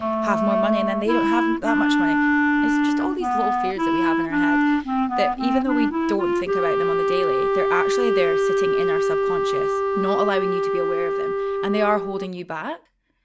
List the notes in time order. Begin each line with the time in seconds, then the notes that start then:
0.00 A3
1.05 E4
1.63 D4
3.19 B3
3.75 E4
4.29 D4
4.84 C4
5.08 B3
5.36 C4
5.65 D4
5.90 E4
6.17 F4
6.44 G4